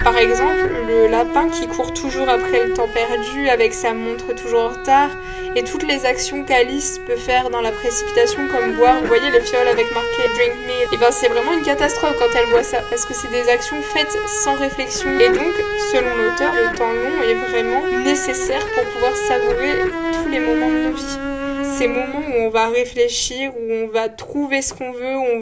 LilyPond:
\new Staff \with { instrumentName = "cello" } { \time 4/4 \tempo 4 = 86 fis'4 e'2 fis'4 | gis'4 fis'2.~ | fis'2. gis'4 | fis'8 dis'8 f'8 gis'8 ais'4 gis'4~ |
gis'4 ais'4 gis'2~ | gis'4. fis'8 gis'4 f'4 | fis'2~ fis'8 gis'16 a'16 gis'4 | fis'8 e'8 dis'4 cis'2 | }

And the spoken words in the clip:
Par exemple, le lapin qui court toujours après le temps perdu avec sa montre toujours en retard et toutes les actions qu'Alice peut faire dans la précipitation comme boire, vous voyez les fioles avec marqué drink me, et eh ben c'est vraiment une catastrophe quand elle boit ça parce que c'est des actions faites sans réflexion. Et donc selon l'auteur, le temps long est vraiment nécessaire pour pouvoir savourer tous les moments de nos vies ces moments où on va réfléchir, où on va trouver ce qu'on veut, où on